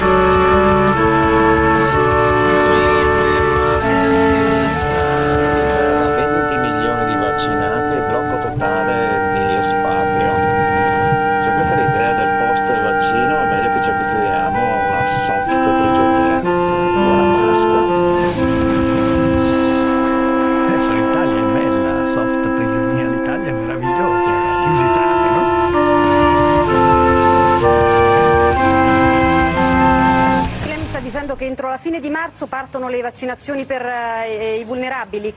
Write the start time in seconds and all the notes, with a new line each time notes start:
0.00 F#3 F#4 A4 D5
0.49 G3
0.93 A3 E4 C#5
1.90 D3 F#4 D5
3.79 A3 C#4 E5
4.74 D3 D4 F#5
8.57 G3 A#4 G5
14.53 B4
15.45 C4 E4 C5
16.41 F3 F4 A5
16.94 G3
17.36 A3
17.86 F3
18.33 C4 E4 G5
23.81 F4 A5
24.75 E4
25.71 D4 D5 A#5
26.66 C4 A4 A5
27.59 A#3 D5 G5
28.55 C4 E4 C5
29.50 F3 C4 A5